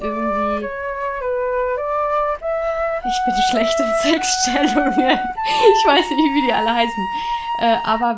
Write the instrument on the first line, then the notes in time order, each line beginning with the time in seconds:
flute
0.00 D5
0.61 C#5
1.21 B4
1.77 D5
2.41 E5
3.01 F#5
3.54 E5
4.15 F#5
5.35 A5
5.95 A#5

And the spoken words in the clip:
irgendwie ich bin schlecht in Sexstellungen. Ich weiß nicht, wie die alle heißen. Äh, aber